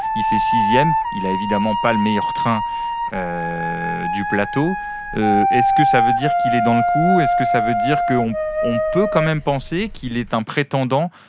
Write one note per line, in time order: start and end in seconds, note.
0.00 1.03 A5
1.03 3.10 A#5
3.12 5.19 G#5
5.20 6.20 G5
6.20 8.27 F5
8.29 9.33 D#5